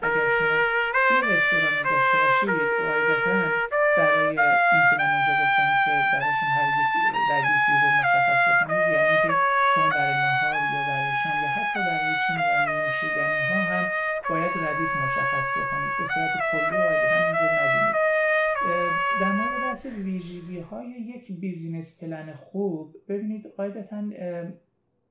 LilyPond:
\new Staff \with { instrumentName = "trumpet" } { \time 4/4 \tempo 4 = 97 ais'4. c''8 d''4 c''4 | ais'2 d''4 f''4 | g''2 a''4. ais''8 | gis''4 f''4 dis''4 cis''4 |
fis''4 gis''2 fis''4 | f''8 dis''2~ dis''8 cis''4~ | cis''2 fis''8 e''8 dis''4 | e''4 dis''4 cis''2 | }